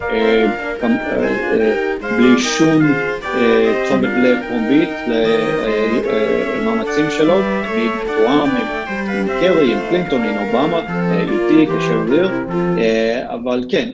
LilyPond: <<
  \new Staff \with { instrumentName = "trumpet" } { \time 4/4 \tempo 4 = 149 f''2 g''4 gis''4 | g''4 f''4 g''4 f''4 | g''4 dis''4 f''4 g''4~ | g''2 dis''4 e''4~ |
e''4 fis''4 e''2 | fis''4 g''4. f''8 e''4 | f''2.~ f''8 dis''8 | d''4 c''4 ais'4 a'4 | }
  \new Staff \with { instrumentName = "viola" } { \time 4/4 d''8 c''8 ais'2 c''4 | ais'4 c''8 d''8 dis''4 c''4 | d''4 c''4 ais'2~ | ais'4 dis''4 c''4 cis''4~ |
cis''4 d''2 cis''4 | d''2 c''8 b'8 c''4~ | c''4 ais'2 a'4 | f'4 g'4 f'8 e'8 f'4 | }
  \new Staff \with { instrumentName = "horn" } { \time 4/4 ais'4 f'8 d'8 dis'4. f'8 | g'4 gis'4 ais'4 gis'4 | g'2 f'4 dis'4~ | dis'4 ais'4 gis'2 |
a'2 b'4 a'4~ | a'4 d'4 g'2 | f'8 dis'8 d'4 c'8 ais8 c'4 | ais4. g8 c'2 | }
  \new Staff \with { instrumentName = "cello" } { \time 4/4 ais8 c'8 d'8 ais8 dis'8 d'8 c'8 d'8 | dis'4 gis4 dis'4 f'4 | b4 c'4 d'4 dis'4~ | dis'4 dis4 gis4 cis'4~ |
cis'4 d'4 g4 a4 | d'8 c'8 b8 a8 g4 c'8 ais16 c'16 | a4 ais4 a4 f4 | ais4 e4 c4 f4 | }
>>